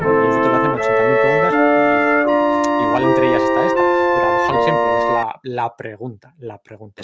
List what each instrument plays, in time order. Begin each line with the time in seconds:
0.00 tuba A3, trombone C4, horn E4, trumpet A4
0.76 trombone A4, horn C#5, trumpet E5
1.49 tuba D4, horn D5, trumpet F5
2.24 trombone F4, trumpet A#5
2.99 tuba E4, trombone G4, horn C5
3.75 tuba F4, trombone F4, trumpet A5
4.51 tuba A#3, horn D5, trumpet A#5